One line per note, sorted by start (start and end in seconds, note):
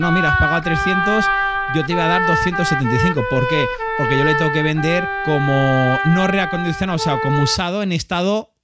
0.00 0.62 F#4
0.63 1.89 G4
1.89 2.51 A4
2.51 2.82 G4
2.82 3.14 A4
3.16 3.78 B4
3.78 4.73 A4
4.75 6.96 G4
6.97 7.58 A4